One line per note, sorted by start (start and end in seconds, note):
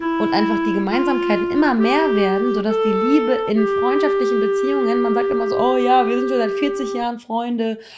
0.00 0.87 E4
0.87 1.76 F4
1.77 2.65 G4
2.65 3.53 A4
3.53 7.05 G4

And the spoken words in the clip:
und einfach die Gemeinsamkeiten immer mehr werden, sodass die Liebe in freundschaftlichen Beziehungen, man sagt immer so, oh ja, wir sind schon seit 40 Jahren Freunde